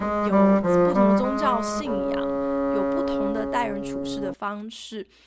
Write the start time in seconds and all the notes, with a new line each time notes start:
0.00 G#3
0.30 G3
0.62 F3
0.93 G3
1.21 G#3
1.84 C#3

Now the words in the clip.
有不同的宗教信仰。有不同的待人处事的方式，